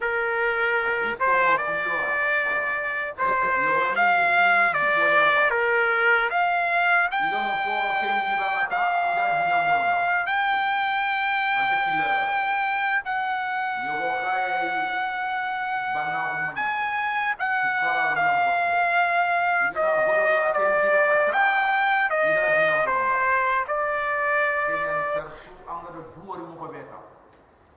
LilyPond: \new Staff \with { instrumentName = "trumpet" } { \time 4/4 \tempo 4 = 76 ais'4. c''8 d''2 | c''4 f''4 d''4 ais'4 | f''4 g''2 f''4~ | f''4 g''2.~ |
g''8 fis''2.~ fis''8~ | fis''4 gis''4 fis''4 f''4~ | f''4 dis''4 d''4 g''4 | dis''4 c''4 d''2 | }